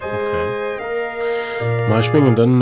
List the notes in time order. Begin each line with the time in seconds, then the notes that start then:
0.00 G#3 C5 D#5 G#5
0.79 A#3 A#4 F5
1.59 A#2 D5
1.98 G#4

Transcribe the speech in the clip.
okay. Mal schwingen dann